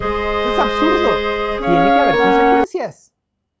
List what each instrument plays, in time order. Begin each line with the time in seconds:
0.00 bassoon G#3, clarinet G#4, oboe C5, flute D#5
1.58 bassoon C#4, oboe C#5, flute F5
2.11 bassoon A#3, clarinet C#4, flute F#5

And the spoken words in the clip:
Es absurdo. Tiene que haber consecuencias.